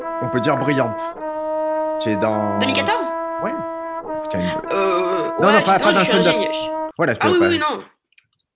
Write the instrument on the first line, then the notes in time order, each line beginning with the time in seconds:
trombone
0.00 E4
1.16 D#4
2.30 E4
4.06 D#4
4.63 E4
5.78 D#4